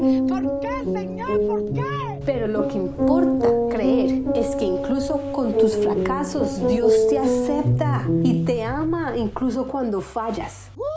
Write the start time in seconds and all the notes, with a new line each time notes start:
0.00 C4
0.42 C#4
0.84 F#3
1.27 G#3
1.70 C#3
2.55 C#4
2.98 C4
3.39 A#3
3.82 C4
4.26 C#4
5.53 A3
5.71 G#3
5.95 F#3
6.38 C#4
6.61 B3
6.80 A3
7.23 B3
7.64 B2
8.05 E3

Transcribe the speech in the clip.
¿Por qué, Señor? ¿Por qué? Pero lo que importa creer es que incluso con tus fracasos Dios te acepta y te ama incluso cuando fallas.